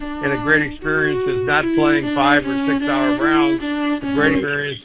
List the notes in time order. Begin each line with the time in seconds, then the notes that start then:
0.00 D4
0.82 F#4
1.61 E4
2.01 D4
2.43 C#4
2.80 D4
3.19 E4
3.60 D4
4.01 C#4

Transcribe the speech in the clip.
and a great experience is not playing five or six hour rounds a great Right. experience.